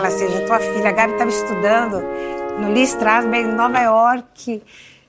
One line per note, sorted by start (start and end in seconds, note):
0.00 0.97 G3
0.00 1.96 D#4
0.00 0.98 A#4
0.00 0.96 D#5
0.96 1.93 G#3
0.96 1.95 G#4
0.96 1.93 C5
1.94 2.91 C#4
1.94 3.86 C#4
1.94 3.86 F4
1.94 2.89 G#4
2.89 3.86 A#3
2.89 3.86 A#4